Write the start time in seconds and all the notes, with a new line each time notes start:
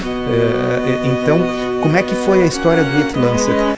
0.00 B2 B3 F#4 D#5
1.92 B3
2.52 A#3 C#4 F#5
3.13 G#3 B3 B4 D#5
3.45 C#4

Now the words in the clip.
É, então, como é que foi a história do It Lancet?